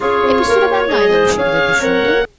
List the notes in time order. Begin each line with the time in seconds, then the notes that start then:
0.00 C#4 F4 G#4 C#5
0.22 C4
0.47 A#3 A#4
0.70 C#5
0.88 G#3 G#4 D#5
1.11 C5
1.36 C#4 C#5 F5
1.80 C4 A#4 F#5
2.03 A#3